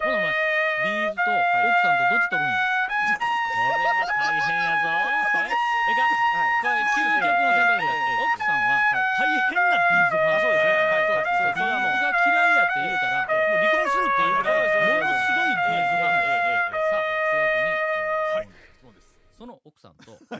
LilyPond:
\new Staff \with { instrumentName = "trumpet" } { \time 4/4 \tempo 4 = 104 dis''2 f''2 | fis''4 gis''8 ais''4. gis''4~ | gis''4. ais''2 gis''8~ | gis''8 f''4 ais''4 gis''4 fis''8~ |
fis''8 f''4 dis''2 f''8 | fis''4 f''4 fis''4 dis''4 | cis''4 dis''4 fis''4 f''4~ | f''4 dis''2. | }